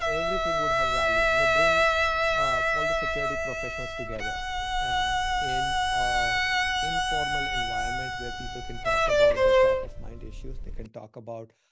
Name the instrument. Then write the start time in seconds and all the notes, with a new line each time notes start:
violin
0.00 E5
4.19 F#5
8.84 E5
9.09 D5
9.35 C5